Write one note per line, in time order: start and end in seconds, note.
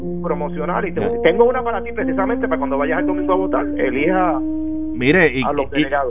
0.00 0.98 F3
1.00 1.98 A#3
1.99 2.95 C4
2.95 3.93 D4
3.96 4.94 D#4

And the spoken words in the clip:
Promocionar y te- tengo una para ti precisamente para cuando vayas el domingo a votar, elija Mire, y, A los y, delegados.